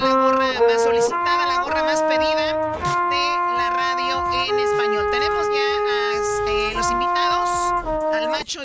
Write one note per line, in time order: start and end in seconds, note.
0.00 0.54 C4
0.56 1.10 A#3
1.10 1.66 F4
1.67 2.79 D#4
2.80 4.47 F4
4.47 6.72 G#4
6.74 7.84 F4
7.84 8.40 D#4